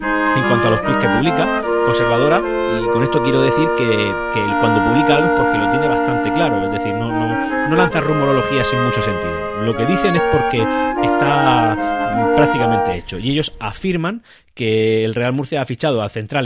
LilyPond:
<<
  \new Staff \with { instrumentName = "flute" } { \time 4/4 \tempo 4 = 148 c''4 d''4 dis''8 g''8 f''8 dis''8 | d''2 c''4 d''4~ | d''2. f''4~ | f''1~ |
f''4. g''4 gis''4 dis''8~ | dis''1 | f''4 g''4 gis''4 f''4 | g''4 f''2 g''4 | }
  \new Staff \with { instrumentName = "oboe" } { \time 4/4 gis'2 ais'4 c''4 | ais'2 c''4 ais'4~ | ais'1~ | ais'1~ |
ais'2~ ais'8 gis'8 ais'8 c''8~ | c''1 | cis''2 c''4 ais'4~ | ais'4 c''4 ais'2 | }
  \new Staff \with { instrumentName = "clarinet" } { \time 4/4 dis'4 f'4 dis'8 d'8 c'4 | f'1~ | f'2. d'4~ | d'1~ |
d'4. dis'2 gis'8~ | gis'1~ | gis'4 ais'4 dis'4 f'4 | dis'4. d'16 c'16 d'4 ais4 | }
  \new Staff \with { instrumentName = "bassoon" } { \time 4/4 gis4 g8 f8 g4 a4 | ais2 a4 ais4~ | ais1~ | ais1~ |
ais4. dis'8 cis'8 c'8 ais8 gis8~ | gis1 | cis'4 ais4 c'4 d'4 | dis'4 gis4 ais4 dis4 | }
>>